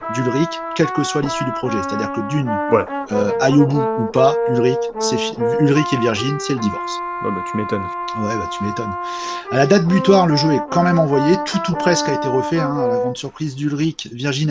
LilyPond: \new Staff \with { instrumentName = "trombone" } { \time 4/4 \tempo 4 = 146 e'2 fis'4 e'4 | cis'2 d'4 cis'8 b8 | ais8 c'16 ais16 a4 ais2 | a4 ais4 f'4 g'4 |
f'1~ | f'2. g'4 | c'4 d'4 c'4 d'4 | e'8 d'2 c'8 b4 | }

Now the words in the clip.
d'Ulrich, quelle que soit l'issue du projet. C'est-à-dire que d'une, ouais. euh, aille au bout ou pas, Ulrich, c'est Ulrich et Virgin, c'est le divorce. Ouais, bah, tu m'étonnes. Ouais, bah, tu m'étonnes. À la date butoir, le jeu est quand même envoyé. Tout ou presque a été refait. Hein. À la grande surprise d'Ulrich, Virgin